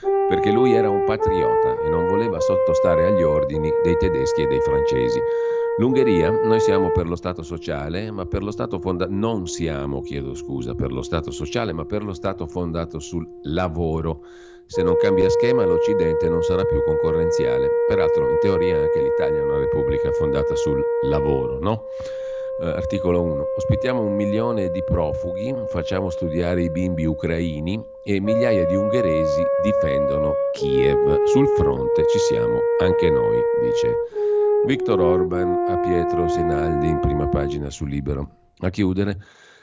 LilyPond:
\new Staff \with { instrumentName = "horn" } { \time 4/4 \tempo 4 = 51 g'4 a'8 ais'8 c''4 ais'4~ | ais'4 a'4 f'2~ | f'1~ | f'8 ais'2.~ ais'8~ |
ais'2~ ais'8 c''4.~ | c''1 | cis''2 gis'4 ais'4~ | ais'4 gis'8 fis'8 f'2 | }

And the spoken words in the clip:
perché lui era un patriota e non voleva sottostare agli ordini dei tedeschi e dei francesi. L'Ungheria, noi siamo per lo Stato sociale, ma per lo Stato fondato, non siamo, chiedo scusa, per lo Stato sociale, ma per lo Stato fondato sul lavoro. Se non cambia schema l'Occidente non sarà più concorrenziale. Peraltro in teoria anche l'Italia è una repubblica fondata sul lavoro, no? Eh, articolo 1. Ospitiamo un milione di profughi, facciamo studiare i bimbi ucraini e migliaia di ungheresi difendono Kiev. Sul fronte ci siamo anche noi, dice Viktor Orban a Pietro Senaldi in prima pagina su Libero. A chiudere